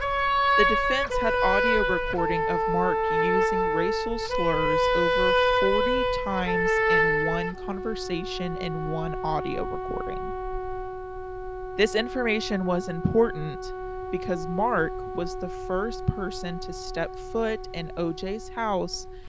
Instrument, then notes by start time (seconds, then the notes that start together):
oboe
0.00 C#5
1.10 B4
2.16 A4
4.29 B4
6.45 A4
7.52 F#4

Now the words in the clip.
The defense had audio recording of Mark using racial slurs over 40 times in one conversation in one audio recording. This information was important because Mark was the first person to step foot in OJ's house